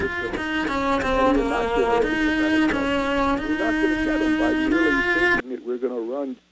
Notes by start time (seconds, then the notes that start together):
0.00 F4
0.36 D#4
0.67 C#4
1.01 C4
1.35 A#3
2.02 D#4
2.72 C#4
3.38 D#4
4.71 F4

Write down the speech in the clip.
It's a, and and we're not generating the kind of jobs we need, and we're not going to get them by merely thinking that we're going to run.